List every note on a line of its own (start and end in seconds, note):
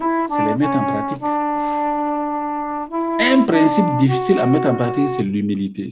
0.00 0.28 E4
0.28 0.57 D4
0.59 1.17 C#4
1.18 2.88 D4
2.88 3.46 E4
3.48 4.05 D4
4.05 5.22 F#4